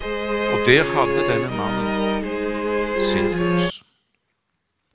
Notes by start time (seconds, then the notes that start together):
0.00 G#3 G#4 C5 D#5
0.71 C#3 F4 G#4 C#5
1.48 G3 D#4 A#4 D#5
2.21 G#3 G#4 C5
2.95 G3 F4
3.30 F3
3.37 C#5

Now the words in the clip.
Og der hadde denne mannen sin kurs.